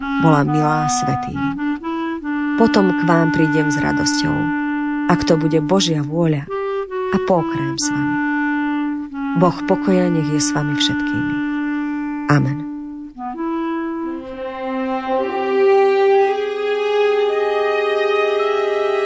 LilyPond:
\new Staff \with { instrumentName = "clarinet" } { \time 4/4 \tempo 4 = 135 cis'4 b2 cis'8 d'8 | e'4 d'2.~ | d'1~ | d'2~ d'8 g'4 fis'8~ |
fis'8 e'4 d'2~ d'8~ | d'8 cis'4 d'2~ d'8~ | d'1~ | d'4. b8 e'2 | }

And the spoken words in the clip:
bola milá svetým. Potom k vám prídem s radosťou, ak to bude Božia vôľa a pokrajem s vami. Boh pokoja nech je s vami všetkými. Amen.